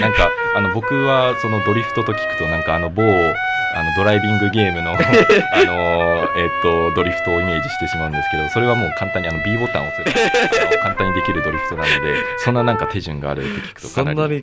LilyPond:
\new Staff \with { instrumentName = "trumpet" } { \time 4/4 \tempo 4 = 148 b'4 ais'4 b'4 cis''4~ | cis''4~ cis''16 dis''2 e''8.~ | e''16 fis''4 gis''4 fis''4 g''8 fis''16~ | fis''16 e''4 fis''4 e''8 d''8 cis''8.~ |
cis''4~ cis''16 e''4.~ e''16 fis''4 | g''4 fis''4 e''2~ | e''4 g''4 e''4 c''4 | d''8 c''8 b'2 a'4 | }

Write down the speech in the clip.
なんかあの僕はそのドリフトと聞くとなんかあの某あのドライビングゲームの あのえっとドリフトをイメージしてしまうんですけどそれはもう簡単にあの B ボタンを押せば あの簡単にできるドリフトなのでそんななんか手順があるって聞くとかなり。